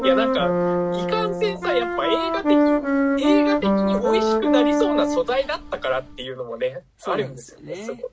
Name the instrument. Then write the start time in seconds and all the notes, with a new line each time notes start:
bassoon
0.00 C4
0.38 F3
1.61 F4
2.01 E4
2.43 D4
2.81 C#4
3.20 D4
3.61 G3
4.02 A3
4.41 D4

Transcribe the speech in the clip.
いや、なんか、いかんせんさ、やっぱ映画的に、映画的に美味しくなりそうな素材だったからっていうのもね、あるんですすよねすごい。